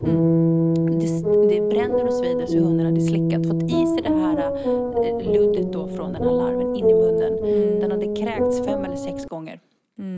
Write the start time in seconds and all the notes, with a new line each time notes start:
0.02 E3
1.22 G#3
1.89 B3
2.48 E3
3.71 E4
4.05 D#4
4.33 C#4
4.64 B3
4.93 A#3
5.26 G#3
5.55 F#3
6.20 B3
6.80 A3
7.40 G#3
8.37 B3
8.66 C#4